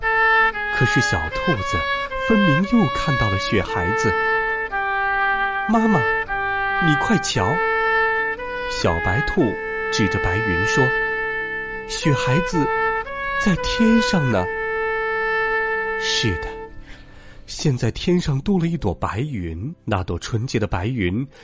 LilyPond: \new Staff \with { instrumentName = "oboe" } { \time 4/4 \tempo 4 = 115 a'4 gis'4. c''8 cis''4 | c''4 cis''2 a'4~ | a'4 g'2 a'4 | g'2 a'2 |
b'4 gis'4 a'2~ | a'2. b'4 | a'4 cis''4 b'4. a'8~ | a'1 | }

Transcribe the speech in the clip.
可是小兔子分明又看到了雪孩子。妈妈，你快瞧！小白兔指着白云说：“雪孩子在天上呢。”是的，现在天上多了一朵白云，那朵纯洁的白云